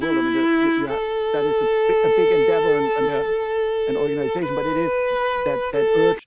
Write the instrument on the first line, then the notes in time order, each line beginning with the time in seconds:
violin
0.00 E4
0.88 A4
4.41 B4
5.72 A4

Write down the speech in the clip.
world? I mean, you, you have, that is a, a big endeavor and, and yeah an organization, but it is that that urge